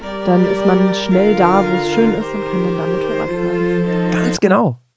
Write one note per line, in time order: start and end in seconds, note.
0.00 1.11 G3
0.00 1.09 G4
0.00 3.27 A#4
0.00 1.10 D5
1.09 2.19 D3
1.09 2.18 F4
1.09 2.20 F5
2.19 3.28 D#3
2.19 3.27 G4
2.19 4.37 C5
3.27 4.37 F3
3.27 3.81 F4
3.27 4.37 A4
3.85 4.37 D#4